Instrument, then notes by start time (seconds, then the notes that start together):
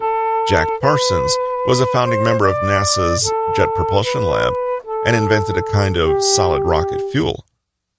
saxophone
0.00 A4
0.80 B4
2.02 C5
2.40 D5
3.21 A4
4.02 B4
4.83 A4
5.99 G4